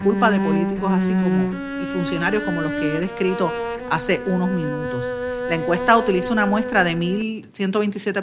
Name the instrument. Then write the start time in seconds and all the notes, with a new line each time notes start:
cello
0.00 G3
0.77 F#3
1.52 C#4
2.26 D4
3.03 A#3
3.79 B3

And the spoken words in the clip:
culpa de políticos así como y funcionarios como los que he descrito hace unos minutos. La encuesta utiliza una muestra de 1.127